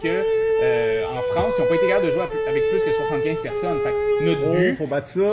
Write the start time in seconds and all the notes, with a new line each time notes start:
0.00 A4
1.15 B4
2.29 A4
3.47 G#4